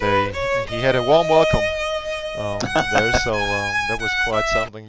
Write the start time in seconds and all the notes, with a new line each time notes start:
0.00 B4
0.33 C#5
0.67 D#5
2.65 F#5
3.33 G#5
3.98 F#5
4.32 E5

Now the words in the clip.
they he had a warm welcome um, there. So um, that was quite something